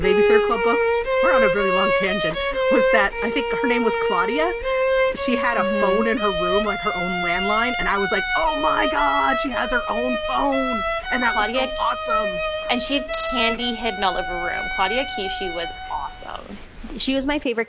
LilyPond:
\new Staff \with { instrumentName = "violin" } { \time 4/4 \tempo 4 = 117 gis'4 ais'4 c''4 cis''4 | dis''8 cis''8 c''4 ais'2~ | ais'4 c''4 cis''2 | dis''4 f''2~ f''8 fis''8~ |
fis''8 dis''4 e''4 dis''4.~ | dis''8 e''4 fis''4 dis''4.~ | dis''4. e''4 fis''4.~ | fis''1 | }